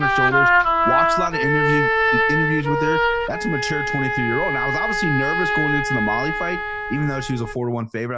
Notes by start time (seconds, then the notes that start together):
0.00 G4
0.31 F4
0.63 E4
1.32 A4
2.64 A#4
3.30 G#4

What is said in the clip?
her shoulders. Watched a lot of interview interviews with her. That's a mature 23 year old. And I was obviously nervous going into the Molly fight, even though she was a four to one favorite.